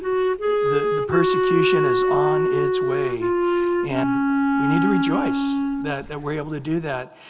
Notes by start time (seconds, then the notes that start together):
0.00 F#4
0.38 G#4
1.08 F#4
3.18 F4
3.88 C#4